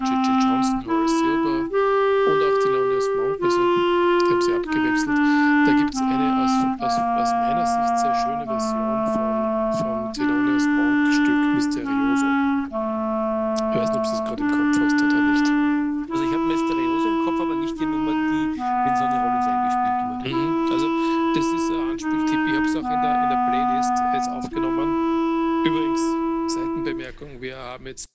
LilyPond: \new Staff \with { instrumentName = "clarinet" } { \time 4/4 \tempo 4 = 71 c'4 e'4 g'2 | f'4. dis'8 d'4 c'4 | ais2 a2 | d'2 cis'4 a4~ |
a4 d'2 e'4~ | e'4 dis'4 b2 | e'2 dis'4 b4~ | b4 e'2. | }